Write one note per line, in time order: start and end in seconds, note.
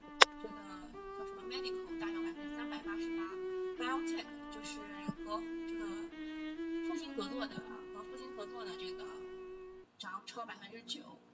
0.01 0.93 D4
0.93 1.39 G4
1.39 1.86 F#4
1.88 2.34 E4
2.34 2.81 D4
2.83 3.28 E4
3.28 3.75 F#4
3.77 4.22 E4
4.22 5.15 D4
5.16 6.10 E4
6.11 6.56 D#4
6.56 7.02 E4
7.02 7.49 C#4
7.50 9.84 F#4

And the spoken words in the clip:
这个 叫什么 Medical 大涨百分之三百八十八，Biotech 就是 和这个复星合作的啊，和复星合作的这个涨超百分之九。